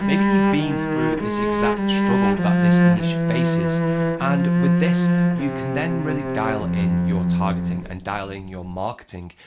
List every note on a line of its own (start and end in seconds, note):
0.00 0.57 G3
0.57 1.17 D#3
1.19 1.77 G#3
1.77 2.37 G3
2.37 2.97 F3
2.99 4.19 E3
4.19 5.38 F3
5.38 6.58 C3
6.60 7.80 F2